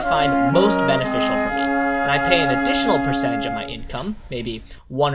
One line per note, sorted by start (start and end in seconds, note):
0.00 1.00 C#4
0.00 0.51 C#4
0.00 0.52 F4
0.00 0.51 F5
0.51 1.01 F#3
0.51 1.02 A#4
0.51 1.47 D#5
1.00 1.51 G#3
1.00 1.49 C4
1.00 3.77 G#4
1.47 3.78 C#3
1.47 3.74 C#4
1.47 3.72 F5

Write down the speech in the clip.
find most beneficial for me, and I pay an additional percentage of my income, maybe 1